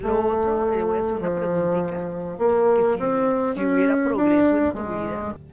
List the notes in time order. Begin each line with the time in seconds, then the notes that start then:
0.02 A3
1.20 F3
2.38 A#3
2.99 C4
3.55 C#4
4.16 D4
4.74 G#3